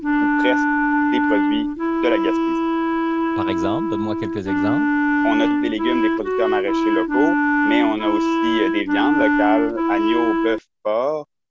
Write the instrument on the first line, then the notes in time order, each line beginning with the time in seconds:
clarinet
0.00 D4
1.76 E4
4.43 D4
5.75 E4
6.22 F#4
6.63 E4
7.07 D4
7.95 E4
8.84 D4
9.73 E4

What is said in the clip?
ou presque des produits de la Gaspésie. Par exemple, donne-moi quelques exemples. On a des légumes des producteurs maraîchers locaux, mais on a aussi euh, des viandes locales, agneau, bœuf, porc.